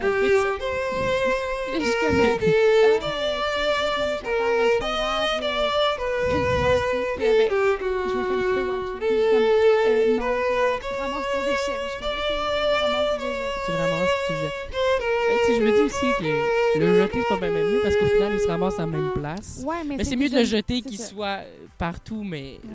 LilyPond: \new Staff \with { instrumentName = "violin" } { \time 4/4 \tempo 4 = 100 g'4 c''2 ais'4 | a'4 d''2 ais'4 | dis''4 d''4 b'2 | a'8 g'8 fis'2 a'4~ |
a'4 b'4 cis''2 | d''2 cis''2~ | cis''8 c''8 ais'4 gis'8 cis''8 ais'4 | gis'8 ais'8 gis'2~ gis'8 fis'8 | }